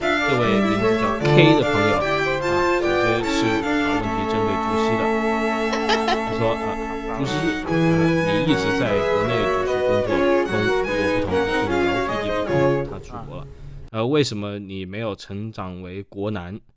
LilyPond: <<
  \new Staff \with { instrumentName = "violin" } { \time 4/4 \tempo 4 = 149 f''4 e''2 d''4 | f''4 g''4 a''4 g''4 | a''8 g''8 f''4 e''2~ | e''1~ |
e''2 fis''4 gis''4~ | gis''4 fis''4 e''2 | dis''4 cis''4 fis''4 gis''4 | fis''4 f''4 dis''4 cis''4 | }
  \new Staff \with { instrumentName = "flute" } { \time 4/4 e''8 d''4. cis''4 a'4 | d''4. c''4. d''4 | a'1~ | a'1~ |
a'2. gis'8. a'16 | b'4 ais'4 b'4 cis''4 | b'4 gis'4 cis''8 ais'8 b'4 | ais'4 gis'8 cis''4 c''8 gis'4 | }
  \new Staff \with { instrumentName = "viola" } { \time 4/4 f'8 a'8 ais'8 e'8 a'8 g'8 f'4 | a'4 g'4 f'2 | e'4 d'4 cis'2~ | cis'1~ |
cis'2 dis'4 e'4~ | e'8 dis'8 cis'4 gis'4 fis'4~ | fis'4 f'4 fis'4 dis'4 | cis'8 dis'8 f'8. fis'16 gis'8 dis'8 f'4 | }
  \new Staff \with { instrumentName = "double bass" } { \time 4/4 d'4 g4 a4 d4 | d'4 e'4 f'4 b4 | cis'4 d'4 a2~ | a1~ |
a2 fis4 e4~ | e4 fis4 gis4 ais4 | b4 cis'4 fis4 gis4 | ais8 c'8 cis'4 gis4 cis4 | }
>>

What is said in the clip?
这位名字叫 K 的朋友 啊，直接是把问题针对朱熹的。他说：“呃，卡夫卡竹溪，呃，你一直在国内读书工作，跟我不同，呃，跟姚 PD 不同，他出国了。呃，为什么你没有成长为国男？